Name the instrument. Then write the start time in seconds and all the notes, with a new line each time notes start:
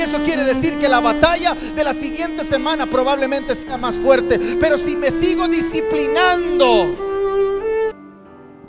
viola
0.00 D4
0.31 C4
0.64 D4
1.30 D#4
3.83 F4
5.09 E4
5.71 A4
6.32 F4
6.97 G4
7.60 A4